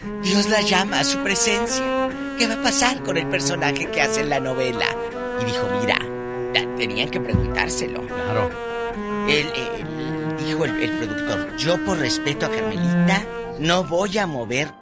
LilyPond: \new Staff \with { instrumentName = "cello" } { \time 4/4 \tempo 4 = 141 gis2 cis'4 ais4 | c'4 cis'2 cis4~ | cis4 a4 ais2 | b2 b,2~ |
b,2. b4 | ais4 gis4 ais4 dis4~ | dis4 dis'4 d'4 dis'4~ | dis'4 a4 f4 ais4 | }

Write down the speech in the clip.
Dios la llama a su presencia? ¿Qué va a pasar con el personaje que hace en la novela? Y dijo, mira, tenían que preguntárselo. Claro. Él, él- dijo el, el productor, yo por respeto a Carmelita no voy a mover